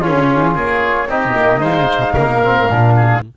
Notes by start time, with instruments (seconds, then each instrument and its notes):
0.00 oboe C#4, double bass C#4, trombone F4, flute G#4
0.54 double bass A#3, oboe G#4, flute C#5
1.06 double bass C4, trombone D#4, oboe G4, flute D#5
1.35 double bass A#3
1.60 double bass G#3, oboe C5, flute F5
2.13 double bass A#3, oboe A#4
2.43 trombone C4
2.68 double bass A#2, trombone D4
2.96 oboe G#4